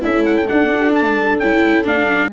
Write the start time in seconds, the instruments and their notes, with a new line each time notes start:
0.00 tuba C#4, viola E4, horn A4, trumpet E5
0.24 trumpet F#5
0.36 trumpet G5
0.48 viola D4, tuba D4, trumpet F#5
0.94 trumpet A5
1.39 tuba C#4, viola E4, trumpet G5
1.83 viola D4, tuba D4, trumpet F5